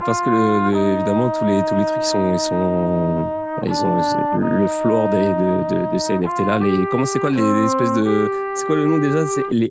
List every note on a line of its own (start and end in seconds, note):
0.00 0.73 F4
0.73 3.66 D#4
3.69 4.40 D4
4.40 6.23 D#4
6.25 6.60 F4
6.60 7.33 G4
7.34 8.05 C4
8.05 9.51 G4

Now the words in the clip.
parce que évidemment tous les tous les trucs ils sont ils sont ils ont le floor de, de, ces NFT là c'est quoi quoi le nom déjà? C'est les